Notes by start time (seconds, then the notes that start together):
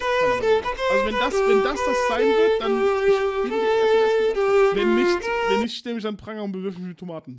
0.00 B4
0.40 A4
0.63 B4
0.77 C5
1.10 B4
1.31 G4
1.75 B4
2.17 A4
2.63 G4
3.49 A4
4.34 G4
4.77 F4
5.21 A#4